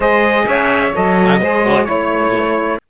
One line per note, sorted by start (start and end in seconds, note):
0.00 0.45 G#3
0.00 0.92 G#4
0.00 0.45 C5
0.00 0.46 D#5
0.46 0.94 C#4
0.46 1.40 C#5
0.46 0.93 E5
0.94 1.41 F#3
0.94 1.40 A4
0.94 1.84 D#5
1.41 1.88 G#3
1.41 1.62 G#4
1.41 1.87 C5
1.62 1.84 F#4
1.84 2.79 A3
1.84 2.78 E4
1.84 2.77 C#5
1.84 2.79 C#5